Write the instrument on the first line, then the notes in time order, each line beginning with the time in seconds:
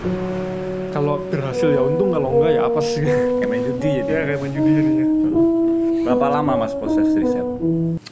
tuba
0.03 F#3
1.51 B3
2.29 A#3
3.03 B3
3.79 C#4
4.55 D#4
5.33 E4
6.08 B3
6.46 C#4
6.86 D#4
7.21 B3
7.59 E3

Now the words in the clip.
kalau berhasil ya untung kalau enggak ya apa sih Kayak main judi jadi. ya kayak main judi jadinya Berapa lama mas proses riset?